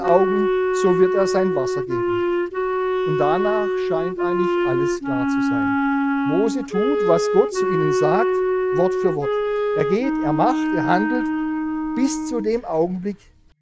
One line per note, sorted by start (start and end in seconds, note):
0.00 1.86 F#4
1.86 2.48 F4
2.51 4.15 F#4
4.15 4.98 F4
5.00 6.67 C#4
6.70 7.51 G#4
7.51 9.18 F#4
9.18 9.99 G#4
9.99 12.49 D#4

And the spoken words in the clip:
Augen, so wird er sein Wasser geben. Und danach scheint eigentlich alles klar zu sein. Mose tut, was Gott zu ihnen sagt, Wort für Wort. Er geht, er macht, er handelt bis zu dem Augenblick,